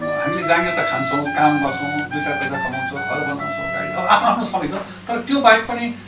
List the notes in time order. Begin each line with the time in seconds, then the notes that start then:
0.00 D5
0.41 E5
1.24 G5
1.67 F#5
2.10 G5
2.52 A5
2.72 G5
2.95 F#5
3.38 E5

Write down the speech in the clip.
हामीले जागिर त खान्छौँ काम गर्छौँ दुई चार पैसा कमाउँछौँ घर बनाउँछौँ गाडी। अब आफ्नो आफ्नो समय छ। तर त्यो बाहेक पनि